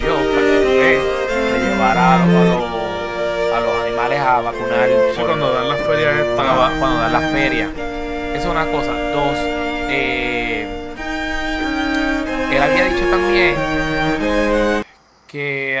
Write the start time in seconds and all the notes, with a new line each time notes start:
0.00 D#4 G4 A#4 D#5
0.32 D4
0.62 C4 C5
0.96 A#3
1.27 A3 C4 F5
1.63 G3
1.92 F3 F4 A#4
2.26 A4 D#5
2.58 A#3 A#4 D5
4.52 A3 C5
5.14 A#3 A#4 D5
5.83 A#2
6.42 D#3 D#4 G5
7.74 A#3 D4 F5
10.95 D#4 G5
11.62 C#4
12.25 C4 C5 G#5
12.89 A#3 F4 C#5
13.53 D#3 D#4 G5
14.19 G#3 C5 G#5
14.51 F#5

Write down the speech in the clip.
yo participé de llevar a, lo- a, los a los animales a vacunar Sí, por- cuando dan las ferias estas. cuando, dan las ferias. Esa es una cosa. Dos, eh, él había dicho también que